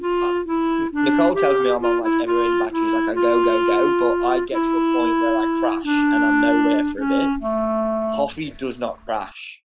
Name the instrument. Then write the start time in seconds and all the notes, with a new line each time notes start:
clarinet
0.00 F4
0.45 E4
0.92 D4
1.32 G4
1.80 F4
2.01 E4
2.24 F4
2.69 E4
3.13 F4
4.51 E4
5.83 D4
6.95 C#4
7.39 A3